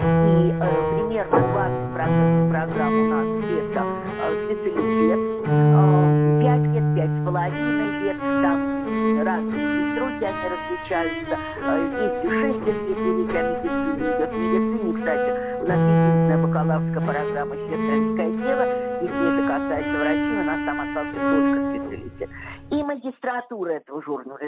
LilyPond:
\new Staff \with { instrumentName = "double bass" } { \time 4/4 \tempo 4 = 88 e4 dis4 b,4 e4 | a4 gis8 fis8 gis4 a4 | d2. d'4 | cis'4 a4 d'4 dis'4 |
e'8 dis'8 cis'8 b8 a8 gis8 a8 b8 | cis'8 b8 a4 b4 e4~ | e4 gis4 a4 b4 | cis'4 d'2 cis'4 | }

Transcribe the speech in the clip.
и э, примерно 20% программ у нас это э, специалитет– пять лет, пять с половиной лет, там разные есть сроки, они различаются. Э, есть и шесть лет, если речь о медицине идет. В медицине, кстати, у нас единственная бакалаврская программа «Сестринское дело». Если это касается врачей, у нас там остался только специалитет. И магистратура этого журнала.